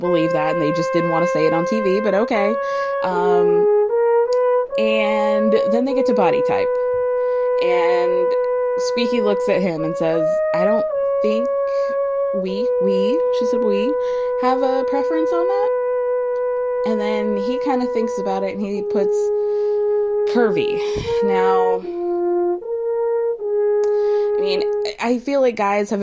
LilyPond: \new Staff \with { instrumentName = "horn" } { \time 4/4 \tempo 4 = 77 c''2. cis''4 | gis'4 ais'8 b'8 cis''4. b'8~ | b'1~ | b'8 cis''8 dis''4 cis''2 |
b'1~ | b'1 | gis'2. ais'4 | f'4 ais'4 gis'2 | }